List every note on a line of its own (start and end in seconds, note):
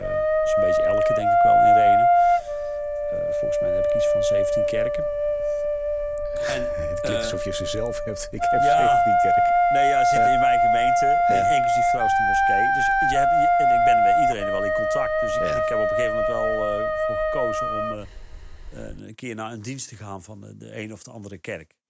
0.00 1.19 D#5
1.19 2.38 F5
2.38 8.38 D5
8.38 11.98 F5
11.98 13.13 G5
13.13 14.33 F5
14.37 17.97 D#5